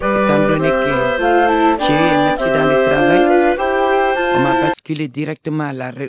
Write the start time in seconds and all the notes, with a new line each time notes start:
0.00 G3 G4 B4 D5
0.58 C4 C5 E5
0.90 B3
1.18 A3 F4 F5
1.48 E4 A5
1.77 B3 D4 D5 G5
2.37 C4 G4 C5 E5
2.95 D4 F4 F5
3.28 B4
3.56 E4 G4 C5 G5
4.15 F4 A5
4.44 E4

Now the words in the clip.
étant donné que j'ai eu un accident de travail, on m'a basculé directement à la